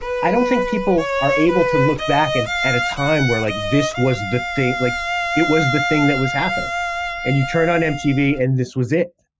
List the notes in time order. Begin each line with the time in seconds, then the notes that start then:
0.01 B4
0.97 C#5
1.47 B4
1.98 D#5
2.46 F5
2.96 F#5
3.47 D#5
3.94 F5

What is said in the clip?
I don't think people are able to look back and, at a time where like this was the thing, like it was the thing that was happening. And you turn on MTV and this was it.